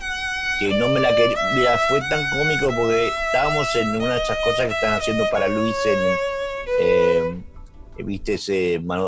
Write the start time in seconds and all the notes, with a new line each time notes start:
0.00 F#5
0.70 D5
1.35 E5
2.01 F#5
2.69 E5
3.99 D#5
4.70 E5
5.00 D#5
5.35 C#5
6.66 B4